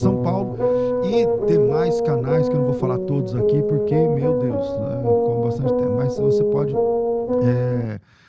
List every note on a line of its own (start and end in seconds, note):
0.01 0.57 B2
0.59 1.11 B3
1.11 1.39 A#3
1.40 1.68 G#3
1.68 2.24 A#3
2.27 2.79 B3
2.79 3.35 F#3
3.37 3.91 G#3
3.91 4.19 A#3
4.21 4.49 B3
4.49 5.03 C#4
5.03 5.59 A#3
5.63 6.15 B3
6.15 6.71 G#3
6.73 7.27 A#3
7.27 7.84 B3